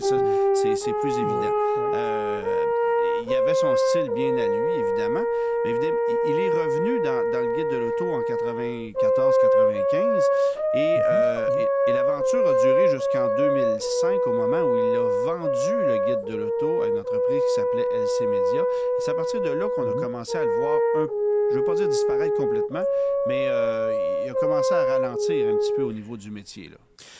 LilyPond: \new Staff \with { instrumentName = "horn" } { \time 4/4 \tempo 4 = 74 g'4 gis'2 ais'4 | c''4 ais'2.~ | ais'2. c''4 | cis''4 dis''4 cis''4 c''4 |
cis''4 b'2 cis''4 | ais'4 b'2.~ | b'4 ais'4 gis'2 | cis''2 c''4 gis'4 | }